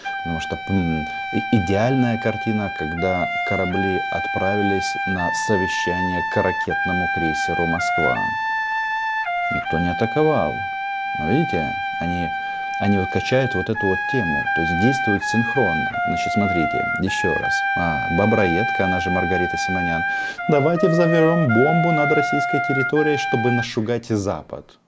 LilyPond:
\new Staff \with { instrumentName = "trumpet" } { \time 4/4 \tempo 4 = 81 g''1 | f''4 g''2 a''4~ | a''4 g''4. f''8 a''4~ | a''8 f''8 g''2.~ |
g''2~ g''8 gis''4 g''8~ | g''8 gis''8 g''8 f''4. gis''8 g''8~ | g''2.~ g''8 f''8 | dis''4 f''2 g''4 | }